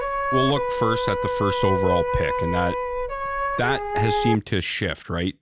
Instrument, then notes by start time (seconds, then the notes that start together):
flute
0.00 C#5
0.54 B4
3.08 C#5
3.63 G#4